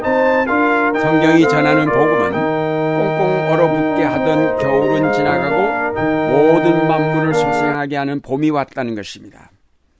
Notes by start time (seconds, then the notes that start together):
0.00 C4 D#4 C5 A5
0.46 D4 F4 A#4 F5
0.93 D#4 G5
1.39 A3 C4 C5 F5
1.85 A#3 F4 A#4 D5
2.32 D#3 D#4 G5
3.68 D#4
3.89 D4
4.13 C4 C5
4.34 A#3
4.57 G#3 D#5
4.81 G3 A#5
5.02 G#3 F5
5.27 F3
5.46 A#3 D4 A#4
5.93 D#3 D#4 G5
7.30 A#3 D4 F5
7.53 G#4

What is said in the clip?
성경이 전하는 복음은 꽁꽁 얼어붙게 하던 겨울은 지나가고 모든 만물을 소생하게 하는 봄이 왔다는 것입니다.